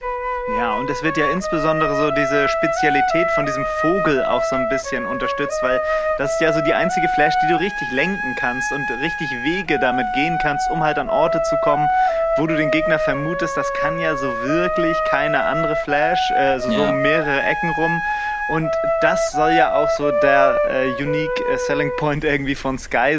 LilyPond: \new Staff \with { instrumentName = "flute" } { \time 4/4 \tempo 4 = 87 b'4. cis''8 dis''4 e''4 | fis''8 e''8 dis''4 e''4 cis''4 | dis''4 e''4 fis''4 gis''4~ | gis''2 fis''2 |
e''4 fis''8 e''8 dis''4 cis''4~ | cis''4 dis''4 e''4 fis''4 | dis''4 gis''2 e''4 | fis''8 e''8 d''4 cis''8 b'4. | }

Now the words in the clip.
Ja, und es wird ja insbesondere so diese Spezialität von diesem Vogel auch so ein bisschen unterstützt, weil das ist ja so die einzige Flash, die du richtig lenken kannst und richtig Wege damit gehen kannst, um halt an Orte zu kommen, wo du den Gegner vermutest. Das kann ja so wirklich keine andere Flash, äh, so, ja. so mehrere Ecken rum. Und das soll ja auch so der äh, unique äh, Selling Point irgendwie von Sky